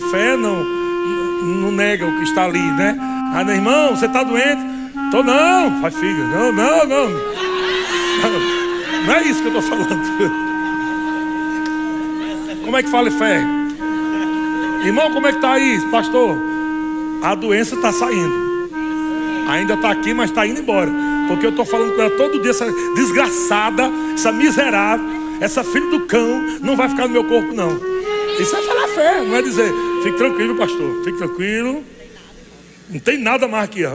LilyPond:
\new Staff \with { instrumentName = "clarinet" } { \time 4/4 \tempo 4 = 61 f'2 dis'8 cis'8 c'4~ | c'4 cis'4 dis'4 gis'8 fis'8 | f'4 dis'2.~ | dis'4 d'4 dis'2~ |
dis'2 f'4 dis'4~ | dis'4 d'4 g'4 f'4 | dis'2 f'8 dis'8 cis'8 dis'8 | f'16 fis'16 gis'4 fis'8 f'2 | }